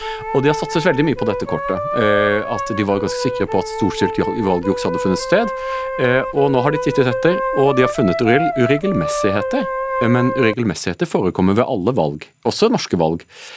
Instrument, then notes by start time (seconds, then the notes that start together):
flute
0.00 A4
1.15 B4
1.45 C#5
1.73 D5
2.29 C#5
2.87 B4
3.46 A4
4.62 B4
5.18 C5
6.35 B4
7.09 C5
7.64 D5
7.94 E5
8.23 F5
8.51 E5
8.81 D5
9.39 C5